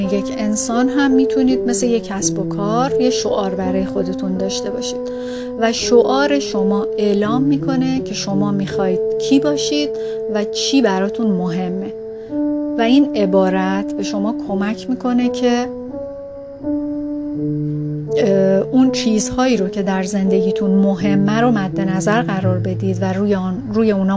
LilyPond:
\new Staff \with { instrumentName = "tuba" } { \time 4/4 \tempo 4 = 83 c'4 b8 a8 g8 fis8 e4 | a8 b8 c'4 b2 | gis4 a4 d8 e8 fis8 d8 | a1~ |
a4 d'2. | fis4 b4 cis'4 d'4 | d4 a4 b4 gis4 | a4 d4 e4 a,4 | }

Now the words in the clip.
یک انسان هم می‌تونید مثل یک کسب و کار یه شعار برای خودتون داشته باشید. و شعار شما اعلام می‌کنه که شما می‌خواید کی باشید و چی براتون مهمه. و این عبارت به شما کمک می‌کنه که اون چیزهایی رو که در زندگیتون مهمه رو مد نظر قرار بدید و روی, آن، روی اونا